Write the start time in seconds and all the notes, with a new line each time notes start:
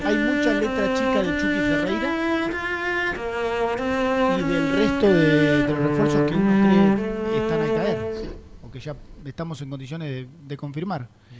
0.00 D4
0.63 C4
1.24 D4
1.87 E4
2.51 F4
3.15 A#3
3.78 C4
4.39 C#4
5.07 D4
5.68 D3
6.33 G3
6.97 A3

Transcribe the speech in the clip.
Hay mucha letra chica de Chucky Ferreira y del resto de, de los refuerzos que uno cree están al caer o que ya estamos en condiciones de, de confirmar.